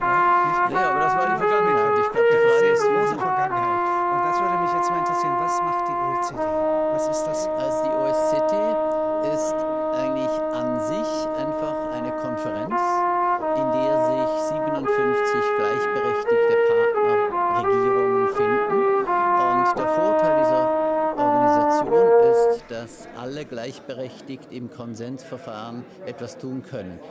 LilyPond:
\new Staff \with { instrumentName = "trombone" } { \time 4/4 \tempo 4 = 85 f'4 fis'4 gis'4 ais'4 | gis'8 fis'8 f'2.~ | f'4 dis'2.~ | dis'1~ |
dis'2 f'4 dis'4~ | dis'4 gis'2 ais'4 | gis'8 f'8 g'4 gis'8 g'8 f'4 | dis'2 d'4 ais4 | }